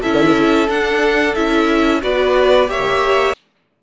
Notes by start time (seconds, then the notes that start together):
0.00 C#4 E4 A4 E5
0.67 D4 F#5
1.34 C#4 E4 E5
2.01 B3 F#4 B4 D5
2.66 A#3 G4 C#5 E5